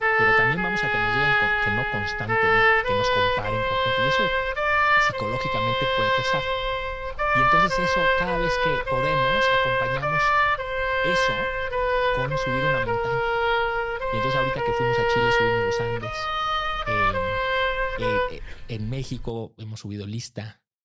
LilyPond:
\new Staff \with { instrumentName = "oboe" } { \time 4/4 \tempo 4 = 105 a'4 gis'2. | a'4 b'4 c''2 | d''4 c''2.~ | c''8 d''4 c''4 b'4 c''8~ |
c''4. d''4 c''4.~ | c''8 b'4 c''4 ais'4.~ | ais'8 c''4 ais'2~ ais'8 | dis''4. d''8 c''4. b'8 | }